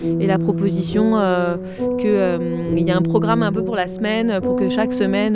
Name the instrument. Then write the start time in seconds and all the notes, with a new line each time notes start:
tuba
0.00 E3
0.92 F#3
1.78 B3
2.68 E3
3.52 F#3
4.42 B3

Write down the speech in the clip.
et la proposition euh, qu'il euh, y a un programme un peu pour la semaine, pour que chaque semaine